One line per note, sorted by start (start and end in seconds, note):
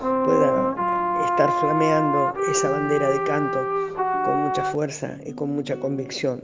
0.00 0.76 C4
0.76 2.34 F4
2.34 3.92 G4
3.97 4.75 F#4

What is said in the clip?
pueda estar flameando esa bandera de canto con mucha fuerza y con mucha convicción.